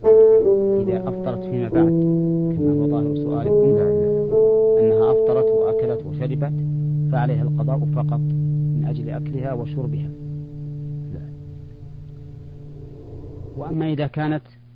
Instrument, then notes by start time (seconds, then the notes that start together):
tuba
0.03 A3
0.43 G3
0.85 F#3
1.71 E3
2.56 D3
3.43 G#3
4.30 A3
5.98 D3